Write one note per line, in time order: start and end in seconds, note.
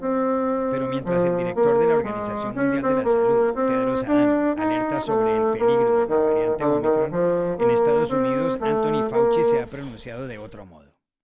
0.00 1.01 C4
1.05 1.54 F3
1.54 2.03 A#3
2.03 2.53 G#3
2.54 2.80 C#4
2.82 3.03 C4
3.03 3.54 A#3
3.54 4.04 C4
4.07 4.57 D4
4.57 5.06 D#4
5.06 5.56 A3
5.58 6.07 A#3
6.07 6.58 D#3
6.59 6.81 D3
6.81 7.07 D#3
7.11 7.58 F3
7.58 8.08 A#3
8.08 8.58 C4
8.59 9.10 A3
9.12 9.62 A#3